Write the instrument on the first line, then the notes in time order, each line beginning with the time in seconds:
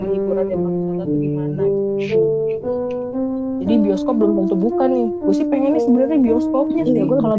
tuba
0.00 G3
0.53 F3
1.04 D3
1.57 G3
2.09 A3
2.63 B3
3.12 C4
3.66 D4
4.19 E4
4.70 F4
5.21 D4
5.72 A#3
6.26 D#4
6.78 D#3